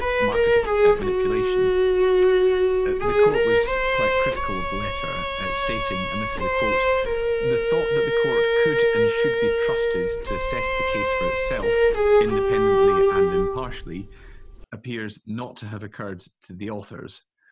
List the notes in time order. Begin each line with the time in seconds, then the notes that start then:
0.00 B4
0.32 A#4
0.65 G#4
1.01 F#4
3.00 G#4
3.33 A#4
3.66 C5
4.35 C#5
6.40 C5
7.05 A#4
10.26 C5
11.62 A#4
11.94 G#4
12.29 G4